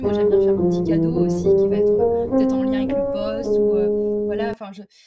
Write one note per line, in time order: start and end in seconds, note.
0.03 0.29 G#3
0.29 0.57 G3
0.57 0.85 F3
0.85 1.14 E3
1.14 1.43 F3
1.44 1.70 G3
1.70 1.98 G#3
1.98 2.27 A#3
2.30 2.88 C4
2.88 3.44 C#4
3.44 4.54 G#3